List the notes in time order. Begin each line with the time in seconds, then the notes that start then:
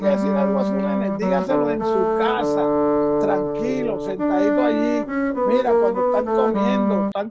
0.00 G3
1.20 F#3
1.47 D3
1.78 A3
2.36 D3
4.17 D4
5.06 C#4
5.33 B3
5.66 A#3
5.93 B3
6.25 A3
6.52 G3